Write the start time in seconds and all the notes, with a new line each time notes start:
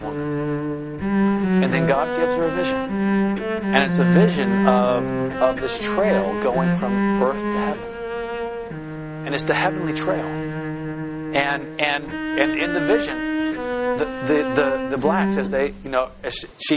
0.02 D3
1.00 G3
1.42 F#3
1.71 E3
1.94 B3
2.43 C4
2.88 G3
3.39 A3
3.62 G3
3.86 F3
4.35 G3
4.83 C3
5.32 C4
5.59 A#3
5.79 G#3
6.02 G3
6.24 G#3
6.54 F3
6.78 G3
7.26 G#3
7.74 A#3
8.70 D#3
12.10 D#4
12.58 D4
13.06 D#4
13.55 B3
14.01 C4
15.03 G3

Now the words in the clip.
woman. And then God gives her a vision. And it's a vision of, of this trail going from earth to heaven. And it's the heavenly trail. And, and, and in the vision, the, the, the, the blacks, as they, you know, she